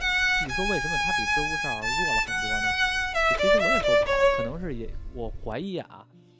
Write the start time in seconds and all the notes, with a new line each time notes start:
0.00 F#5
0.49 G#5
1.81 A5
2.27 F#5
3.14 E5
3.38 D5
3.60 E5
3.82 D5
4.06 C#5